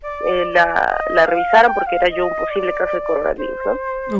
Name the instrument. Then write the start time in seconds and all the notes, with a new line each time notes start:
flute
0.02 D5
0.87 D#5
1.25 F5
1.66 G5
1.86 F5
2.09 D#5
2.49 D5
3.38 C5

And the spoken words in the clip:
eh, la, la revisaran porque era yo un posible caso de coronavirus, ¿no?